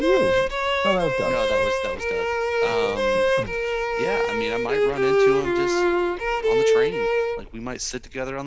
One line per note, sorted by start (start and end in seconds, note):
0.00 0.49 C5
0.50 0.98 C#5
0.98 1.96 C5
1.98 2.95 A#4
2.95 3.44 C5
3.46 4.68 A#4
4.68 4.92 G#4
4.95 5.44 G4
5.44 6.17 F4
6.19 6.42 A#4
6.42 6.91 A4
6.91 7.40 A#4